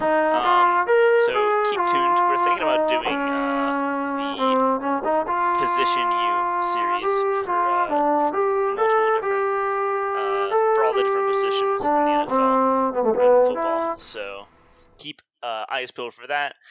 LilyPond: \new Staff \with { instrumentName = "trombone" } { \time 4/4 \tempo 4 = 137 dis'4 f'4 ais'4 gis'4 | f'2 dis'4 cis'4~ | cis'2 c'4 cis'8 dis'8 | f'1 |
g'4 f'4 d'4 g'4 | a'4 g'2. | a'4 g'2 d'4 | c'4. b16 a16 b4 e'4 | }